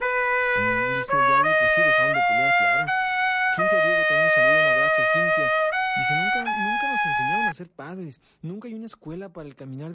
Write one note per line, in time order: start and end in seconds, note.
0.01 1.08 B4
1.08 1.43 C#5
1.43 2.13 D#5
2.13 2.85 F5
2.86 3.58 F#5
3.58 5.72 D#5
5.72 6.43 F#5
6.44 7.52 G#5